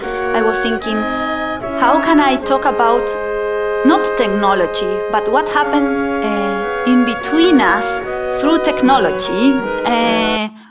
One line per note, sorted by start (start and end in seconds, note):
0.00 0.81 A#3
0.00 0.82 F#4
0.00 0.80 C#5
0.00 0.81 F#5
0.80 1.61 C4
0.80 1.61 D#4
0.80 1.60 D#5
0.80 1.60 G#5
1.60 2.42 C#4
1.60 2.01 E4
1.60 2.41 C#5
1.60 2.40 E5
2.01 2.39 F#4
2.39 5.60 G#3
2.39 7.19 G#4
2.39 5.60 C5
2.39 5.60 D#5
5.60 6.60 C#4
5.60 8.40 C#5
5.60 7.20 F5
6.60 7.20 B3
7.20 8.01 A#3
7.20 9.60 F#4
7.20 7.61 F#5
7.61 8.01 F5
8.03 8.82 B3
8.03 8.84 D#5
8.42 9.22 B4
8.82 9.61 F#3
8.82 9.63 C#5
9.23 10.02 A#4
9.61 10.01 G#3
9.61 10.37 D#4
9.61 10.37 B4
10.02 10.37 F#3
10.02 10.21 G#4
10.21 10.37 F#4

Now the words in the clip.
I was thinking, how can I talk about not technology, but what happens uh, in between us through technology, uh,